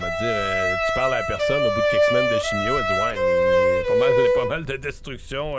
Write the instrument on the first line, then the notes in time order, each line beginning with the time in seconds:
violin
0.00 E5
1.39 D5
2.43 E5
3.15 C5
3.83 B4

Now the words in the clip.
m'a dit, euh, tu parles à la personne au bout de quelques semaines de chimio, elle dit, ouais, il y a pas mal, pas mal de destruction,